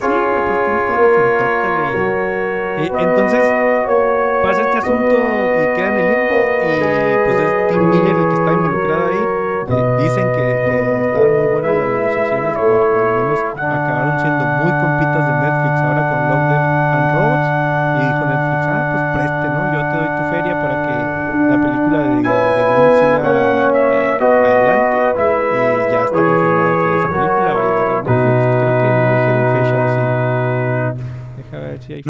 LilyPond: <<
  \new Staff \with { instrumentName = "trumpet" } { \time 4/4 \tempo 4 = 62 cis''2. dis''4 | cis''4 dis''2. | cis''2 dis''2 | e''4 cis''4 fis''2~ |
fis''1~ | fis''2. gis''4 | fis''8 e''8 dis''4 e''4 cis''4~ | cis''4 b'2. | }
  \new Staff \with { instrumentName = "horn" } { \time 4/4 gis'4 ais'2 b'4 | cis''4 b'2.~ | b'4 ais'4 b'2~ | b'4 a'2.~ |
a'1~ | a'2. b'4 | cis''4 b'2. | ais'4 fis'2. | }
  \new Staff \with { instrumentName = "trombone" } { \time 4/4 f'2 fis'2~ | fis'2. gis'4~ | gis'4 fis'2. | e'2 d'2~ |
d'1~ | d'2. e'4 | cis'4 fis'4 e'4 gis'4 | fis'8 e'8 dis'2. | }
  \new Staff \with { instrumentName = "tuba" } { \time 4/4 cis'4 ais4 fis4 b4 | ais4 b4. ais8 gis8 fis8 | e4 fis4 b,4 b8 a8 | gis4 a4 d2~ |
d1~ | d2 d'4 cis'8 b8 | ais4 b4 gis4 e4 | fis4 b,2. | }
>>